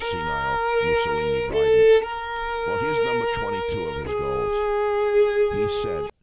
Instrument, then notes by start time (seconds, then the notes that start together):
violin
0.00 A#4
1.53 A4
2.02 A#4
4.06 G#4